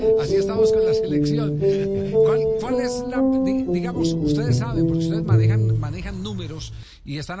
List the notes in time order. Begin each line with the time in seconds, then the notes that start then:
0.00 A3
0.28 G3
0.55 A3
1.07 D3
1.60 G3
2.11 A3
2.67 B3
3.13 C4
3.66 F3
3.95 E3
4.19 D3
4.47 B2
4.72 E3
5.28 A2